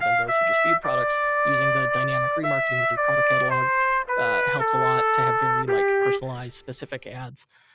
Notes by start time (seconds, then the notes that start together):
0.00 F5
0.27 E5
0.83 D5
2.43 E5
2.97 D5
3.50 C5
4.08 B4
4.59 A4
5.68 G4